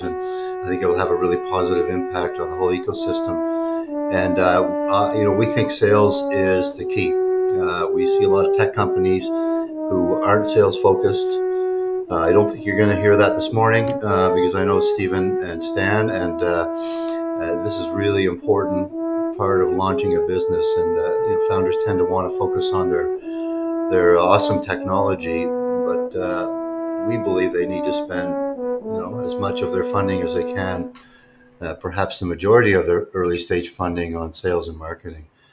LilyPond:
\new Staff \with { instrumentName = "horn" } { \time 4/4 \tempo 4 = 62 fis'2. e'4 | d'2 cis'4 fis'4 | g'4 fis'8 e'8 dis'4 fis'4~ | fis'8 e'8 dis'4 cis'8 a'8 gis'8 fis'8 |
e'2. d'8 e'8 | fis'8 gis'8 a'2 fis'4 | e'4 d'8 cis'8 b4 e'4~ | e'8 d'8 cis'8 b16 a16 b2 | }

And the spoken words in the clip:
And I think it will have a really positive impact on the whole ecosystem. And, uh, uh, you know, we think sales is the key. Uh, we see a lot of tech companies who aren't sales focused uh, I don't think you're going to hear that this morning uh, because I know Stephen and Stan, and uh, uh, this is really important part of launching a business. And uh, you know, founders tend to want to focus on their their awesome technology, but uh, we believe they need to spend you know as much of their funding as they can, perhaps the majority of their early stage funding on sales and marketing,